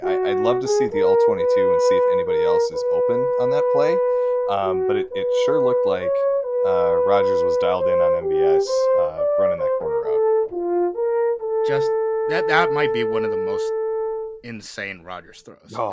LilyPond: \new Staff \with { instrumentName = "horn" } { \time 4/4 \tempo 4 = 133 fis'4. gis'8 ais'4 b'4~ | b'4 ais'4 b'2~ | b'2~ b'16 fis'4 b'8.~ | b'4~ b'16 cis''4 b'4.~ b'16~ |
b'4~ b'16 c''4 g'4 c''8.~ | c''16 d''4 c''8 ais'8 a'4 f'8.~ | f'16 ais'4 a'2~ a'8.~ | a'1 | }